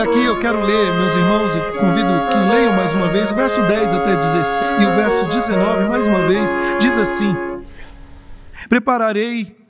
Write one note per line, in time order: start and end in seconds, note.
0.00 0.22 A#3
0.00 0.33 E4
0.00 0.43 C#5
0.00 0.44 C#5
0.22 1.72 G#3
0.33 0.43 F4
0.44 2.48 G#4
0.44 1.72 C5
0.44 1.74 D#5
1.72 2.25 C#4
1.72 3.33 C#5
1.72 2.91 F5
2.25 2.47 C4
2.47 2.68 A#3
2.47 3.34 A#4
2.69 2.90 G#3
2.90 3.33 F#3
2.90 3.76 D#5
3.33 3.76 G#3
3.33 5.06 G#4
3.33 3.73 C5
3.73 4.61 C#3
3.73 5.87 C#5
3.73 5.05 F5
4.63 4.82 C#4
4.82 5.04 C4
5.04 5.25 A#3
5.04 5.24 F#4
5.04 5.26 F#5
5.24 5.47 G#3
5.24 5.45 G#4
5.24 5.49 F5
5.49 5.89 F#3
5.49 5.91 A#4
5.49 6.32 D#5
5.89 6.32 G#3
5.89 6.12 G#4
5.89 6.32 C5
6.12 6.33 F#4
6.32 7.60 C#3
6.32 7.63 F4
6.32 7.60 G#4
6.32 7.61 C#5